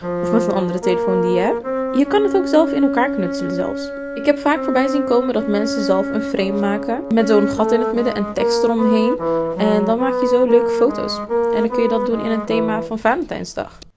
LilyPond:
\new Staff \with { instrumentName = "bassoon" } { \time 4/4 \tempo 4 = 149 f2 ais2 | c'4 cis'2.~ | cis'2.~ cis'16 c'8.~ | c'4~ c'16 cis'2~ cis'8 cis16~ |
cis4.~ cis16 cis'4 a4 gis16~ | gis8. ais4 b4 e4 fis16~ | fis8. b4~ b16 ais4 gis4 | ais4 b4 gis4 e4 | }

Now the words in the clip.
Of met een andere telefoon die je hebt. Je kan het ook zelf in elkaar knutselen zelfs. Ik heb vaak voorbij zien komen dat mensen zelf een frame maken. Met zo'n gat in het midden en tekst eromheen. En dan maak je zo leuke foto's. En dan kun je dat doen in een thema van Valentijnsdag.